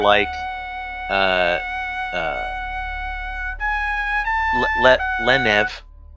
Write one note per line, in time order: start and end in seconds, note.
0.00 3.57 F#5
3.58 4.24 G#5
4.24 4.96 A5
4.98 5.69 F#5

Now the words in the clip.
like, uh, uh, Le- Le- Lenev,